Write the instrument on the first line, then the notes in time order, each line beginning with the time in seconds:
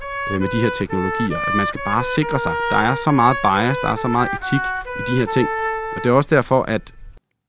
oboe
0.00 C#5
0.39 B4
0.89 A4
1.30 D5
1.75 C#5
1.97 B4
2.21 A#4
3.08 C#5
3.53 B4
3.95 A4
4.17 G4
4.40 F#4
4.85 B4
5.26 A4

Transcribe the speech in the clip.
øh, med de her teknologier, at man skal bare sikre sig. Der er så meget bias, der er så meget etik i de her ting, og det er også derfor, at